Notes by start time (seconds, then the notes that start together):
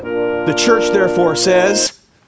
0.00 A#2 D4 F4 A#4
1.42 D#4 C5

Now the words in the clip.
The church, therefore, says,